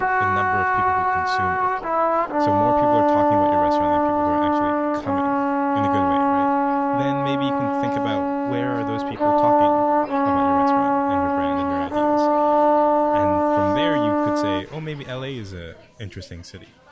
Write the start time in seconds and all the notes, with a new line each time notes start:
0.00 F#4
1.83 E4
2.29 D4
5.03 C#4
9.16 D4
10.07 C#4
11.90 D4